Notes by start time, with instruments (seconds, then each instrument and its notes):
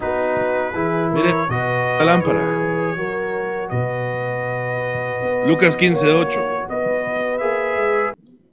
0.00 tuba B3, trombone D#4, horn F#4, trumpet B4
0.73 tuba E3, trombone E4, horn G#4
1.09 horn A#4, trumpet C#5
1.48 tuba B2, trombone F#4, horn B4, trumpet D#5
2.20 tuba E3, trombone G#4, trumpet C#5
2.96 tuba F#3, trombone F#4, horn A#4
3.69 tuba B2, horn B4, trumpet D#5
5.22 tuba B3
5.89 tuba A#3, horn C#5, trumpet C#5
6.69 tuba B3, horn B4, trumpet D#5
7.38 tuba A#3, trombone G#4, trumpet E5
7.75 tuba G#3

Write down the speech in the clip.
Mire la lámpara. Lucas 15, 8.